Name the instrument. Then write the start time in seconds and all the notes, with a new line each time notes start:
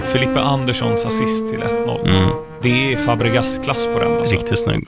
double bass
0.00 C4
0.80 A#3
1.07 A3
1.58 A#3
2.10 D#3
2.68 D#4
2.92 D4
3.21 C4
3.72 A#3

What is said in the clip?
Felipe Anderssons assist till 1-0. Mm, Det är Fabregas-klass på den alltså. riktigt snygg.